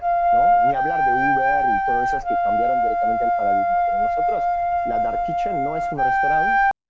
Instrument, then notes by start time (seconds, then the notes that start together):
flute
0.00 F5
0.72 G5
2.21 F5
5.96 G5